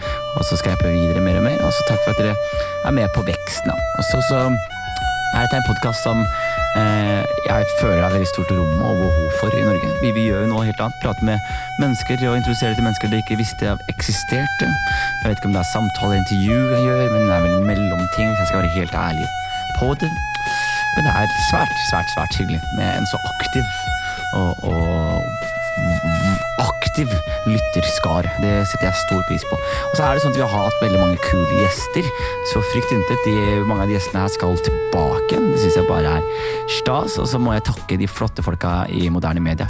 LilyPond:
\new Staff \with { instrumentName = "violin" } { \time 4/4 \tempo 4 = 51 d''2. e''4 | fis''4 e''4 d''4 cis''4~ | cis''4 fis''2. | g''4 fis''4 d''4 e''4 |
fis''4 gis''2 fis''4~ | fis''4 e''2 dis''4 | e''4 cis''4 d''8 cis''8 b'4~ | b'4 a'2. | }